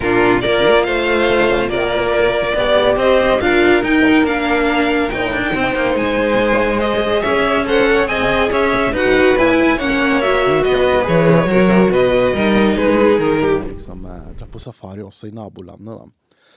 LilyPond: <<
  \new Staff \with { instrumentName = "violin" } { \time 4/4 \tempo 4 = 141 ais'4 d''4 f''2 | d''2. dis''4 | f''4 g''4 f''2 | g''2 gis''2 |
dis''4 e''4 fis''4 gis''4 | e''4 fis''4 gis''4 fis''4 | e''4 dis''4 cis''2 | dis''2 b'4 ais'4 | }
  \new Staff \with { instrumentName = "violin" } { \time 4/4 f'4 ais'4 c''2 | ais'2 d''4 c''4 | ais'1~ | ais'4 c''2.~ |
c''4 cis''4 c''8 cis''8 dis''4 | cis''4 b'2 cis''4~ | cis''4 b'2 ais'4 | b'4 ais'4 gis'4. g'8 | }
  \new Staff \with { instrumentName = "viola" } { \time 4/4 d'4 f'2.~ | f'2 g'2 | f'4 dis'4 d'2 | dis'1 |
gis'2 a'4 gis'4~ | gis'4 fis'4 e'4 cis'4 | fis'2 gis'4 fis'4~ | fis'4 dis'2. | }
  \new Staff \with { instrumentName = "cello" } { \time 4/4 ais,4 ais4 a2 | ais2 b4 c'4 | d'4 dis'4 ais2 | dis'8 d'8 c'8 ais8 gis2~ |
gis4 cis'2 c'4 | cis'4 dis'4 e'4 ais4~ | ais4 b4 e4 fis4 | b,4 g4 gis4 dis4 | }
>>